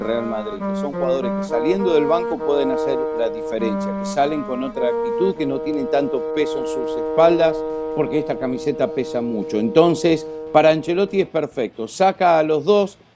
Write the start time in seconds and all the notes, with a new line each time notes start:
0.00 G#3
0.58 G3
0.92 F3
1.20 G3
1.47 D#3
1.77 A#3
2.37 D#3
3.58 G3
4.18 G#3
4.74 A#3
5.34 D#3